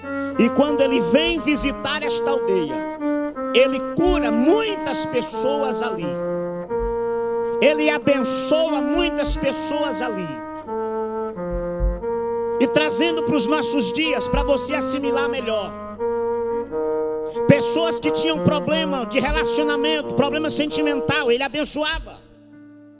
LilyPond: \new Staff \with { instrumentName = "bassoon" } { \time 4/4 \tempo 4 = 90 cis'8 c'8 ais4 gis4 ais4 | dis'8 d'8 c'4 d'4 dis'4 | a4 f4 ais2 | c'4 d'4 dis'2 |
a4 f4 ais2~ | ais4 b4 c'8 ais8 gis4 | ais4 dis4 ais4 dis8 f8 | fis8 gis8 ais4 ais,4 dis4 | }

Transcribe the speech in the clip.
E quando ele vem visitar esta aldeia, ele cura muitas pessoas ali. Ele abençoa muitas pessoas ali e trazendo para os nossos dias, para você assimilar melhor. Pessoas que tinham problema de relacionamento, problema sentimental, ele abençoava.